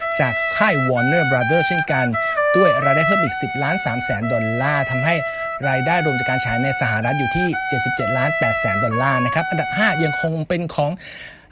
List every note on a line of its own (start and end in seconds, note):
0.00 0.94 E5
0.95 1.40 F#5
1.40 1.86 G5
1.87 2.11 F#5
2.12 2.36 E5
2.36 2.81 D5
2.81 3.26 E5
3.26 4.20 F#5
4.21 5.61 E5
5.61 7.02 F#5
7.02 7.49 G5
7.52 7.98 F#5
7.98 8.90 E5
8.90 9.37 C#5
9.38 10.28 F#5